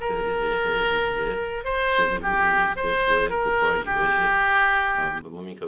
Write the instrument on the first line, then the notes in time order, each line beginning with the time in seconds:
oboe
0.00 A#4
1.64 C5
2.22 G4
2.76 C5
3.30 A#4
3.85 G4